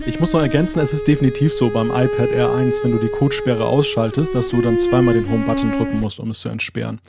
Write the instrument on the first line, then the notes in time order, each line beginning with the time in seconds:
viola
0.00 D#4
0.74 G#4
4.11 F#4
4.51 F4
5.25 C#4